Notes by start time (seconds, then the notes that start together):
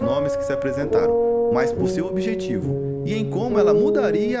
0.00 C#4
0.89 A#3
1.76 F#3
2.62 C#3
3.49 G#3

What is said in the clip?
nomes que se apresentaram, mas por seu objetivo e em como ela mudaria